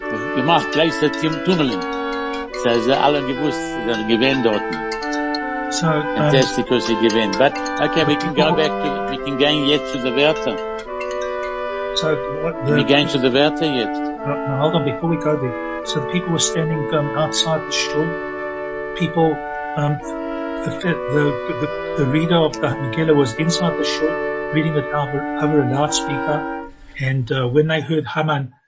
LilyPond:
<<
  \new Staff \with { instrumentName = "flute" } { \time 4/4 \tempo 4 = 72 d''4 e''4 fis''4 d''4 | g''2 fis''4 g''4 | a''4 g''4 f''4 e''4~ | e''4 d''2 e''4 |
fis''4 e''4 d''2 | cis''4 d''2 fis''4 | e''4 d''2 cis''4 | d''2 fis''4 g''4 | }
  \new Staff \with { instrumentName = "oboe" } { \time 4/4 a'4. b'8 cis''4 b'4~ | b'4 a'2 b'4 | c''4 d''4 b'4 c''4~ | c''4 b'2 a'4~ |
a'2~ a'8 gis'8 a'4~ | a'1 | ais'4 b'2 a'4~ | a'2. ais'4 | }
  \new Staff \with { instrumentName = "clarinet" } { \time 4/4 fis'4 e'4 cis'4 fis'4 | e'2 d'2 | f'8 e'8 d'4 g'2 | a'4 fis'4 g'4 e'4 |
d'4 cis'4 d'8 e'8 fis'4 | e'4 fis'2 d'4 | e'4 fis'4 g'8 fis'8 e'4 | fis'2 d'4 e'4 | }
  \new Staff \with { instrumentName = "bassoon" } { \time 4/4 d'4 cis'4 ais4 b4 | e4 a4 d'8 c'8 b4 | a4 b4 g4 c'4 | a4 b2 cis'4 |
d'4 a4 b4 a4~ | a4 d2 d'4 | cis'4 b4 e4 a4 | d2 d'4 cis'4 | }
>>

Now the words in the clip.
gemacht, gleiche Tunneln. So, sie alle gewusst, sie haben gewinn dort. So um, that's because sie gewinn. But, okay, we can go back to, we can go jetzt zu der Werte. so what the, gehen zu der Werte jetzt. No, no, hold on. Before we go there, so the people were standing um, outside the shul. People, um, the, the the the reader of the Megillah was inside the shul reading it over, over a loudspeaker, and uh, when they heard Haman,